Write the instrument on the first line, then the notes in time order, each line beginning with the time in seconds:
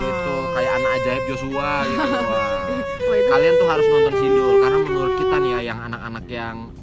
violin
0.00 C5
1.51 C#5
2.99 B4
3.75 A4
4.10 G4
4.88 F#4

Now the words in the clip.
gitu kayak anak ajaib Joshua gitu wah Wah, itu kalian tuh harus nonton sidul karena menurut kita nih ya yang anak-anak yang